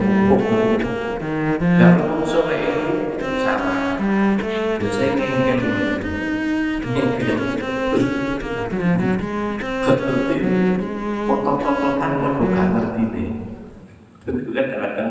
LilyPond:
\new Staff \with { instrumentName = "cello" } { \time 4/4 \tempo 4 = 150 g4 a4 ais4 dis4 | f4 ais2. | c'4 cis'4 g4 a4 | ais4 c'4 d'4 dis'4~ |
dis'4 ais4 dis'8 cis'8 c'4 | cis'4 ais8. fis16 f8 fis8 gis4 | c'4 cis'4 fis4 gis4~ | gis4 cis'4 cis4 fis4 | }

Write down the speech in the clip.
opo Gak rumangsa nek iku salah. Biasanya ngengkel ngengkel. Gak ngerti. Foto-fotoan kok gak ngerti nih. Kadang-kadang